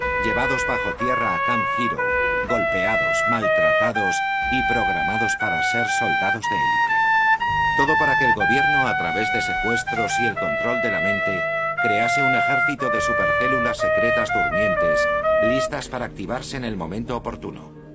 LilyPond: \new Staff \with { instrumentName = "trumpet" } { \time 4/4 \tempo 4 = 122 b'2 cis''2 | b'4 e''2 dis''4 | g''2. fis''4 | g''4 ais''4 a''4 ais''4 |
a''4 g''4 fis''2 | g''16 f''16 g''8 e''2. | f''2 d''2 | dis''4 f''8 dis''8 d''4 dis''4 | }